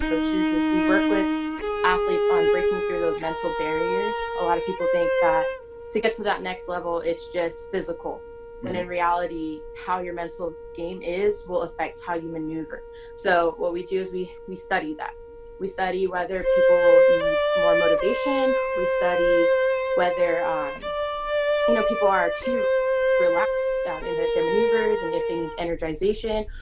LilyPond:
\new Staff \with { instrumentName = "violin" } { \time 4/4 \tempo 4 = 75 dis'2 gis'2 | ais'2 c''4 ais'4~ | ais'1~ | ais'1~ |
ais'1~ | ais'8 c''4 d''4 c''4.~ | c''2 d''2 | c''2 ais'2 | }